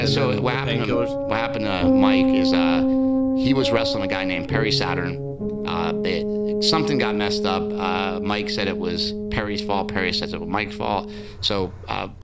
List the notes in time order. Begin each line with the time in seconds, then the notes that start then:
0.00 C#3
0.90 C#4
1.82 C4
3.59 C#4
4.51 C#3
5.39 G#3